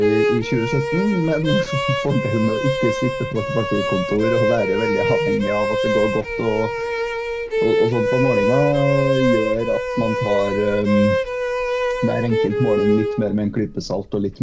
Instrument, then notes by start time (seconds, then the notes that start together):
violin
0.01 G#4
0.41 A#4
1.44 C5
1.65 C#5
2.09 C5
3.35 C#5
4.19 C5
4.57 A#4
5.39 C5
6.23 A#4
7.50 A4
7.91 B4
8.73 C5
9.59 B4
10.84 C5
11.24 B4
12.29 A4
12.50 G#4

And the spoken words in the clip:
i, i 2017. Men fordelen med å ikke sitte på et partikontor og være veldig avhengig av at det går godt og og, og sånt på målinga gjør at man tar um, hver enkelt måling litt mer med en klype salt og litt